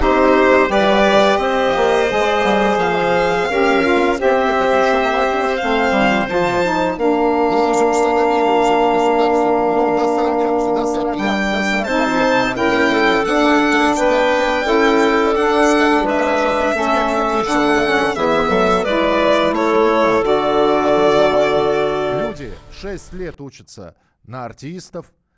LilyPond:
<<
  \new Staff \with { instrumentName = "violin" } { \time 4/4 \tempo 4 = 86 c''4 d''4 dis''2 | f''2 e''2 | f''4 a''4 f''2~ | f''1 |
g''4 a''4 g''4 fis''4 | g''2 fis''4 e''4~ | e''4 fis''4 e''4 d''4 | cis''4 d''2. | }
  \new Staff \with { instrumentName = "clarinet" } { \time 4/4 g'4 b'4 c''2~ | c''4 ais'4 c''2~ | c''2 ais'2~ | ais'1~ |
ais'4 c''4 ais'8 a'4. | b'4 a'2 b'4 | a'2 gis'8 a'8 b'4 | a'1 | }
  \new Staff \with { instrumentName = "saxophone" } { \time 4/4 dis'4 g'2 gis'4~ | gis'4 g'8 f'8 g'2 | c'4 f'8 dis'8 d'2~ | d'1~ |
d'4 dis'4 e'4 d'4~ | d'4 e'4 d'2 | cis'4 d'8 cis'8 b4 e'4~ | e'4 fis'2. | }
  \new Staff \with { instrumentName = "bassoon" } { \time 4/4 c'4 g4 c'8 ais8 gis8 g8 | f4 cis'4 c'2 | a8 g8 f4 ais2~ | ais1 |
g4 c'4 cis'4 d'4 | b4 cis'4 d'4 gis4 | a4 d4 e8 fis8 gis4 | a4 d2. | }
>>